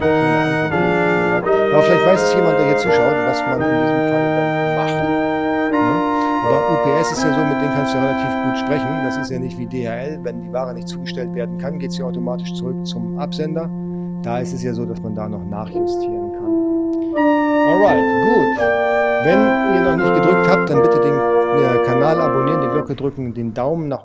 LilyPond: <<
  \new Staff \with { instrumentName = "trumpet" } { \time 4/4 \tempo 4 = 84 fis''4 f''4 dis''4 f''4~ | f''4 g''2. | ais''2 g''2~ | g''4 a''2.~ |
a''1~ | a''1 | ais''4 a''4 g''2 | f''4 d''2. | }
  \new Staff \with { instrumentName = "horn" } { \time 4/4 ais'4 gis'4 ais'4 c''4 | ais'1~ | ais'4 d''4 c''2~ | c''1~ |
c''1~ | c''1 | d''4 a'4 d''4 c''8 g'8 | a'4 f'2. | }
  \new Staff \with { instrumentName = "trombone" } { \time 4/4 dis'4 d'4 dis'2 | d'4 dis'2. | f'2 e'2~ | e'4 f'2.~ |
f'1~ | f'1~ | f'2. e'4 | c'4 ais2 c'4 | }
  \new Staff \with { instrumentName = "tuba" } { \time 4/4 dis4 f4 g4 gis4 | ais4 dis2 dis'4 | d'4 ais4 c'2~ | c'4 f2.~ |
f1~ | f2 f'4 e'4 | d'4 c'4 ais4 c'4 | f4 ais2. | }
>>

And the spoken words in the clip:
auch keine Antwort geben. Tut mir leid. Aber vielleicht weiß es jemand, der hier zuschaut, was man in diesem Falle dann macht. Ne? Aber UPS ist ja so, mit denen kannst du relativ gut sprechen. Das ist ja nicht wie DHL. Wenn die Ware nicht zugestellt werden kann, geht sie automatisch zurück zum Absender. Da ist es ja so, dass man da noch nachjustieren kann. Alright, gut. Wenn ihr noch nicht gedrückt habt, dann bitte den äh, Kanal abonnieren, die Glocke drücken, den Daumen nach